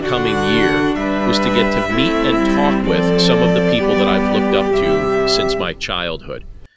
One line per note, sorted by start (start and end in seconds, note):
0.00 0.95 D3
0.00 1.88 D4
0.00 0.96 F#4
0.00 0.94 F#5
0.94 1.89 G3
0.94 1.89 B4
0.94 2.82 E5
1.89 2.37 A3
1.89 3.78 C4
1.89 2.83 E4
2.37 2.84 G3
2.85 3.77 F3
2.85 3.77 A4
2.85 4.72 D5
3.77 4.69 G3
3.77 4.71 B3
3.77 5.65 G4
4.69 5.63 C3
4.69 5.65 G3
4.69 5.66 E5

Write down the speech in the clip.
coming year was to get to meet and talk with some of the people that I've looked up to since my childhood.